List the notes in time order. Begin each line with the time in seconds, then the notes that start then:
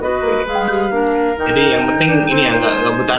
0.00 B3 F#4 B4 D#5
0.20 A#3
0.45 G#3 G#4 F5
0.89 A#3 D4 A#4
1.36 D#3 D#4 G5
1.83 D#4
2.07 D4
2.30 C4 C5
2.52 A#3
2.69 G#3 G#5